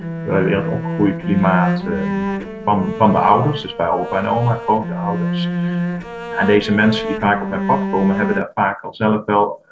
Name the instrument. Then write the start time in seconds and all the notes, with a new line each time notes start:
cello
0.00 E3
1.23 F3
1.80 G3
2.43 A3
3.63 A#3
4.81 F3
6.01 A#3
6.61 A3
7.23 G3